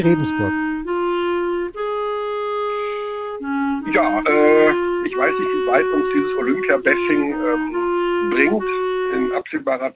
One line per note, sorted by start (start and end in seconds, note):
0.00 0.84 D#4
0.84 1.69 F4
1.74 3.40 G#4
3.40 3.81 C#4
3.81 4.24 D#4
4.27 5.09 F4
5.09 6.81 F#4
6.82 7.25 F4
7.27 7.70 D#4
7.70 8.56 F4
8.56 9.41 F#4